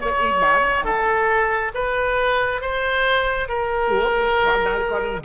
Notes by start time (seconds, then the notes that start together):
0.00 C#5
0.84 A4
1.74 B4
2.61 C5
3.48 A#4